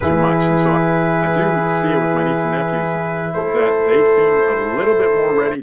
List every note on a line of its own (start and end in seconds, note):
0.00 3.33 E3
0.00 5.55 E4
0.00 3.34 G#4
0.00 3.33 B4
3.33 5.55 A3
3.33 5.55 A4
3.33 5.55 C5